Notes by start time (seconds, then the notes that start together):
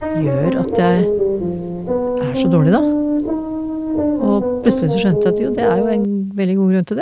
0.01 D#4
0.25 C#4
0.43 C4
0.71 A#3
0.95 G#3
1.17 G3
1.40 F3
1.87 B3
2.33 C4
2.76 D4
3.26 D#4
3.97 D4
4.19 C4
4.39 B3
4.66 C4
4.88 A#3
5.10 G#3
5.60 A#3